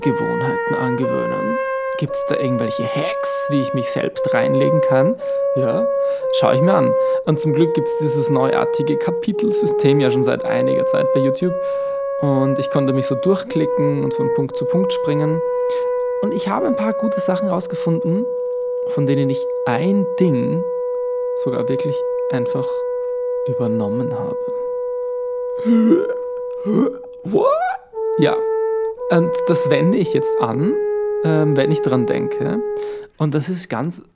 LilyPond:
\new Staff \with { instrumentName = "horn" } { \time 4/4 \tempo 4 = 58 ais'4 c''4 cis''2 | c''4 cis''4 c''4 ais'4~ | ais'4 gis'4 c''4 cis''4~ | cis''4 b'8 ais'8 b'2 |
cis''4 b'2.~ | b'1~ | b'2. a'4 | b'4 a'8 gis'2~ gis'8 | }